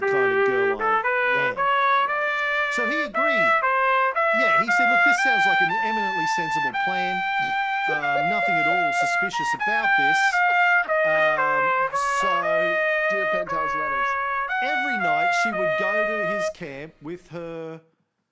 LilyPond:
\new Staff \with { instrumentName = "trumpet" } { \time 4/4 \tempo 4 = 116 g'4. a'8 b'4 cis''4 | d''2 e''4 c''4 | e''4 f''4 g''4 a''4~ | a''4 g''2~ g''8 f''8~ |
f''2 ais''8 gis''8 g''4 | f''4 dis''4 c''4 cis''4 | dis''2 cis''2 | fis''4 f''4 dis''2 | }